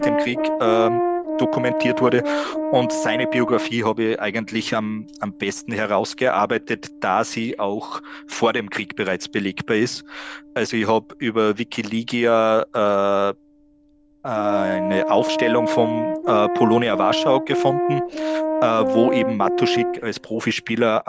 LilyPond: \new Staff \with { instrumentName = "horn" } { \time 4/4 \tempo 4 = 96 d'8 dis'8 f'4 dis'4. d'8 | dis'2 d'2~ | d'1~ | d'1~ |
d'1~ | d'2. dis'4~ | dis'2 f'4 dis'4 | f'4 dis'4 c'4 f'4 | }